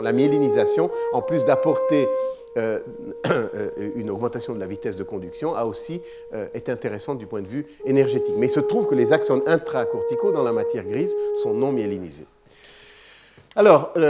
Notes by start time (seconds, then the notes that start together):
0.00 G#4
0.89 A#4
1.19 C5
2.37 A#4
7.79 G#4
9.61 A#4
10.82 G#4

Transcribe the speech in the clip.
La myélinisation, en plus d'apporter une augmentation de la vitesse de conduction, a aussi, est intéressante du point de vue énergétique. Mais il se trouve que les axones intracorticaux dans la matière grise sont non myélinisés. Alors,